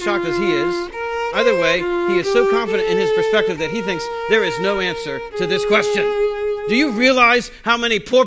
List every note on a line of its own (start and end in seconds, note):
0.00 0.88 F4
0.92 1.33 A#4
1.33 1.77 C5
1.78 2.22 F4
2.23 2.66 G4
2.66 3.54 A4
3.57 5.30 A#4
5.30 7.07 G#4